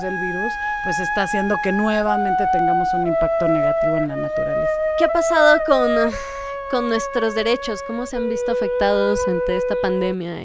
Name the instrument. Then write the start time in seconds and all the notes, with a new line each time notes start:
flute
0.00 G#5
2.05 F#5
3.04 E5
4.07 D#5
5.08 E5
5.58 D#5
6.10 C#5
8.12 B4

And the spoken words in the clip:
del virus, pues está haciendo que nuevamente tengamos un impacto negativo en la naturaleza. ¿Qué ha pasado con, con nuestros derechos? ¿Cómo se han visto afectados ante esta pandemia?